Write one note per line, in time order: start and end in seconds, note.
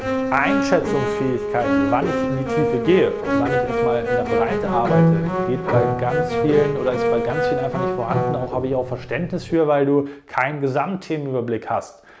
0.00 0.41 C4
0.41 0.81 C#4
0.86 1.61 G#3
1.61 2.02 C#4
2.05 2.46 C4
2.46 2.84 A#3
2.84 3.24 G#3
3.25 3.45 C#4
3.48 3.67 B3
3.67 4.05 A#3
4.05 4.25 B3
4.26 4.46 A#3
4.49 4.65 G#3
4.65 4.86 F#3
4.88 5.26 E3
5.26 5.67 F#3
5.71 6.08 B2
6.08 6.29 B3
6.29 6.49 A#3
6.52 6.92 G#3
6.93 7.32 A#3
7.32 7.72 B3
7.73 8.11 F#3
8.11 8.52 B2